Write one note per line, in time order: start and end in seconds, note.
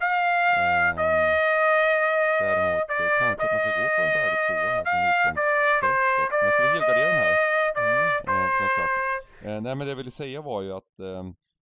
0.00 0.96 F5
0.96 2.88 D#5
2.88 3.37 D5
3.38 4.84 D#5
4.84 5.33 F5
5.35 5.81 D5
5.81 6.30 C5
6.30 6.79 D5
6.79 7.74 D#5
7.74 8.23 D5
8.27 9.25 C5